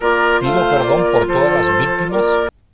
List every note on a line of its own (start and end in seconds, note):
0.00 0.42 A#3
0.00 2.49 F4
0.00 0.40 A#4
0.00 0.43 D5
0.40 0.85 A3
0.40 1.03 C5
0.40 0.82 F5
0.82 1.27 A#3
0.82 1.24 D5
1.04 1.25 A#4
1.27 2.10 F3
1.27 2.11 A4
1.27 2.08 C5
2.08 2.49 A#3
2.08 2.49 A#4
2.08 2.49 D5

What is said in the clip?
pido perdón por todas las víctimas